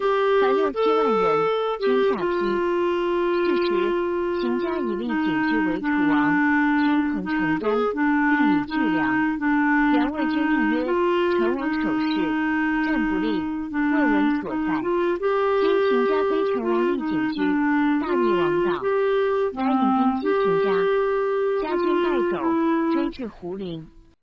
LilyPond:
\new Staff \with { instrumentName = "clarinet" } { \time 4/4 \tempo 4 = 83 g'4 a'4. g'8 f'4~ | f'2. dis'4 | d'2 dis'8 gis'8 d'4 | dis'4 d'4 dis'4 f'4 |
dis'2. d'4 | dis'8 f'8 g'2 f'8 dis'8 | d'4 f'4 g'4 c'4 | g'2 f'4 e'4 | }